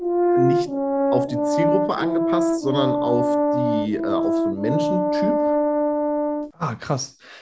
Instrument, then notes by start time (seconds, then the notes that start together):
horn
0.00 F4
0.65 C#4
1.27 D4
1.97 E4
2.60 D4
3.91 E4
4.55 D4